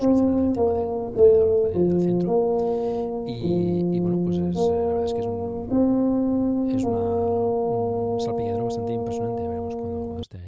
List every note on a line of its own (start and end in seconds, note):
0.00 0.56 C4
0.56 1.12 A#3
1.16 1.73 A3
1.74 2.26 F3
2.26 3.40 A#3
3.42 4.55 F3
4.55 5.68 A#3
5.70 6.83 C4
6.83 10.22 A#3